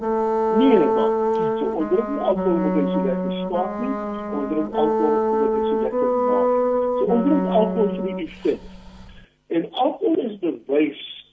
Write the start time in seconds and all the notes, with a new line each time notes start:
0.00 A3
1.78 G#3
2.34 F#3
3.51 G#3
4.71 A3
5.89 B3
7.05 F#3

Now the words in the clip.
Nee man. Ja. So ons drink nie alkohol omdat hy so lekker smaak nie, ons drink alkohol omdat hy so lekker maak. So ons drink alkohol vir die effek. En alkohol is bewys